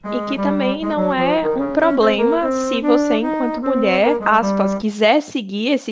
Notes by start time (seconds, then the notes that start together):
0.03 G#3
0.36 G3
0.81 G#3
0.96 F#3
1.16 F3
1.42 D#3
1.57 C#3
1.78 C#4
2.01 C4
2.17 A#3
2.41 C4
2.81 D4
3.21 D#4
3.61 C4
4.02 A#3
4.19 G#3
4.40 G3